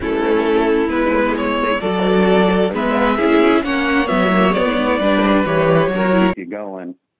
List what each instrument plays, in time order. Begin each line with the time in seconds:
0.00 cello A3, viola C#4, violin E4 A4
0.88 cello G#3, viola B3, violin B4
1.37 violin C#5
1.80 cello F#3, viola F#4, violin A4 D5
2.73 cello G#3, viola B3, violin B4 E5
3.16 cello C#4, viola E4, violin G#4
3.63 cello A#3, viola C#4, violin C#5 F#5
4.06 cello F#3, viola B3, violin E5
4.33 viola A#3
4.52 viola B3, cello B3, violin D5
4.98 cello G3, viola D4, violin B4
5.45 cello E3, viola G4, violin C#5
5.87 cello F#3
5.95 viola F#4, violin A#4
6.12 viola E4